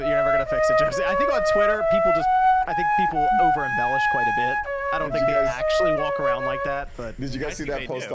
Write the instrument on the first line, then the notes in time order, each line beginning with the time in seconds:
flute
0.00 E5
0.45 D#5
0.90 C#5
1.31 D#5
1.78 E5
2.19 F#5
2.67 G#5
3.12 F#5
3.56 G#5
4.64 C#5
5.09 E5
5.57 D#5
5.97 C#5